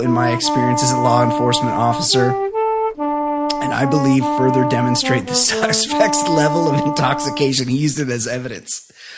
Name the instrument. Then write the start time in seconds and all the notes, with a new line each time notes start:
saxophone
0.00 E4
0.40 D4
2.08 G4
2.50 A4
2.94 D4
3.77 C#4
4.17 D4
5.00 C4
5.24 B3
5.45 A3
5.86 D4